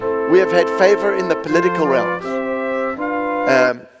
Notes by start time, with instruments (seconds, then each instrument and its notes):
0.00 tuba A3, trombone C4, horn E4, trumpet A4
1.46 tuba F3, trombone F4, horn A4, trumpet C5
1.83 horn B4, trumpet D5
2.19 tuba C4, trombone G4, horn C5, trumpet E5
2.96 tuba D4, trombone F4, horn B4, trumpet F5